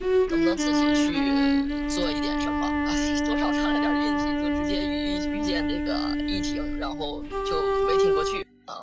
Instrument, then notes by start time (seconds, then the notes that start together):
viola
0.00 F#4
0.29 E4
0.57 D4
1.13 C#4
1.67 D4
7.30 G4